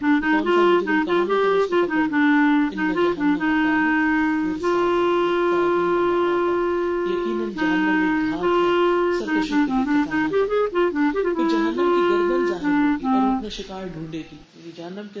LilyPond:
\new Staff \with { instrumentName = "clarinet" } { \time 4/4 \tempo 4 = 143 d'8 dis'8 f'4 dis'8 f'8 g'4 | f'8 dis'8 d'4. dis'8 f'8 d'8 | dis'2. f'4~ | f'1~ |
f'2 dis'2 | f'2 dis'8 d'8 c'8 d'8 | dis'8 g'8 gis'8 f'8 d'8 g'16 f'16 e'4 | f'2 d'4 c'4 | }